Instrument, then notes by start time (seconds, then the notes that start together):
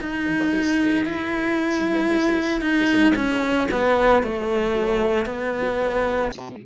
cello
0.00 D#4
1.05 E4
2.60 D#4
3.15 C#4
3.71 B3
4.22 A3
5.26 B3